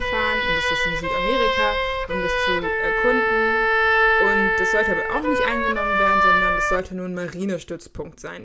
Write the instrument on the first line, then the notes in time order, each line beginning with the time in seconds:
oboe
0.00 B4
1.02 C5
2.09 B4
2.62 A4
5.23 B4
5.49 C#5
5.75 D5